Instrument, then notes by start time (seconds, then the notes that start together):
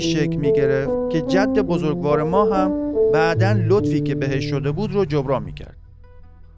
tuba
0.00 E3
0.42 A3
0.85 B3
1.26 C4
1.67 F3
2.09 A#3
2.32 A3
2.53 D4
2.93 A3
3.34 A2
3.77 D3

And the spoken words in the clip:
شکل می‌گرفت که جد بزرگوار ما هم بعدا لطفی که بهش شده بود رو جبران می‌کرد.